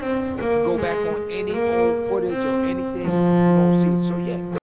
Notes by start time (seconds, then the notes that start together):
0.00 C4
0.40 A#3
0.77 G#3
1.53 A#3
2.29 C4
3.04 F3